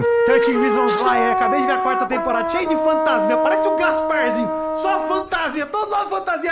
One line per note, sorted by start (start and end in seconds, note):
0.00 0.53 A#4
0.53 1.03 G#4
1.03 2.09 F#4
2.13 2.64 E4
2.64 5.27 D#4